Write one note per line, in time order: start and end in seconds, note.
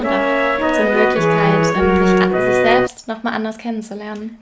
0.00 0.59 A#3
0.00 0.56 C#4
0.00 0.87 C#5
0.00 0.60 E5
0.56 1.16 B3
0.56 0.85 D#4
0.56 1.15 D#5
0.87 1.17 F#4
0.87 1.73 B4
1.15 1.73 E3
1.15 1.74 G#4
1.15 2.29 C#5
1.74 2.31 F#3
1.74 2.87 F#4
1.74 2.30 A#4
2.30 2.87 B2
2.30 2.87 B4
2.30 2.87 D#5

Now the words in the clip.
Und auch so eine Möglichkeit, ähm, sich, sich selbst nochmal anders kennenzulernen.